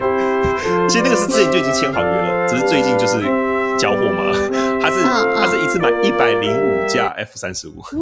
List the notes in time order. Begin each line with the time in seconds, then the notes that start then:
0.00 C4 E4 G4 C5
0.61 F3 F4 A4
0.96 B4 D5
1.28 C4 G4 C5 E5
1.61 E5
1.92 F3 A4 D5 F5
2.26 C5
2.57 G3 D4 B4
3.20 C4 G4 E5
3.85 G3 B3 D5
4.49 C4 E5
5.12 A3 F5
5.19 F4
5.78 A#3 D5
6.44 G3 G4 E5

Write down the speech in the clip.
啊、其实那个是之前就已经签好约了，只是最近就是交货嘛。它是它是一次买一百零五架 F 三十五，